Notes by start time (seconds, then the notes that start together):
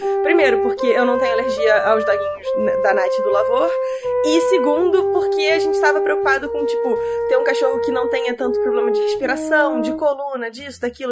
0.00 G4
0.77 C5
1.57 D5
2.43 C5
4.02 B4
4.80 G4
6.42 A#4
8.39 G#4
9.20 D#4